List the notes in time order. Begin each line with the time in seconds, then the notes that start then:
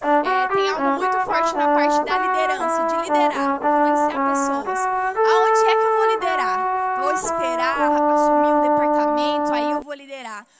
0.03 D4
0.25 F#4
0.50 G4
0.77 C#4
1.00 F#4
1.29 E4
1.54 D4
2.09 F#4
2.59 E4
3.08 D4
3.34 C#4
3.62 D4
4.13 C#4
4.65 F#4
5.15 A4
6.20 F#4
7.25 E4
7.77 D4